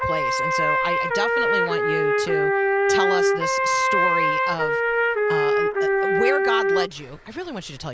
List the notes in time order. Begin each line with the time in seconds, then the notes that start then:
0.00 C5
1.10 A#4
1.69 G#4
2.28 G4
3.40 C5
4.58 A#4
5.15 G#4
5.75 G4